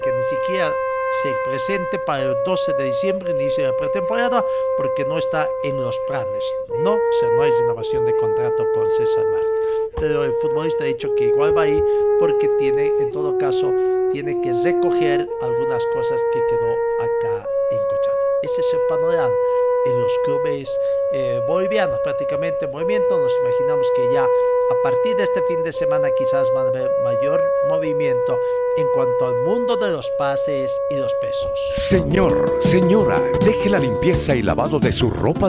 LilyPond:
\new Staff \with { instrumentName = "horn" } { \time 4/4 \tempo 4 = 56 c''2 cis''4 c''4~ | c''2~ c''16 ais'4 a'8.~ | a'4~ a'16 ais'4 gis'4.~ gis'16~ | gis'16 fis'4 f'4 ais'4.~ ais'16~ |
ais'16 cis''4 b'2 cis''8.~ | cis''4~ cis''16 b'2~ b'8. | c''4 cis''4 b'2 | cis''2 b'2 | }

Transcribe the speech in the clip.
que ni siquiera se presente para el 12 de diciembre, inicio de la pretemporada, porque no está en los planes. No, o sea, no hay renovación de contrato con César Martí. Pero el futbolista ha dicho que igual va a ir porque tiene, en todo caso, tiene que recoger algunas cosas que quedó acá en Cochano. Ese es el panorama en los clubes eh, bolivianos, prácticamente en movimiento. Nos imaginamos que ya a partir de este fin de semana quizás va a haber mayor movimiento en cuanto al mundo de los pases y los pesos. Señor, señora, deje la limpieza y lavado de su ropa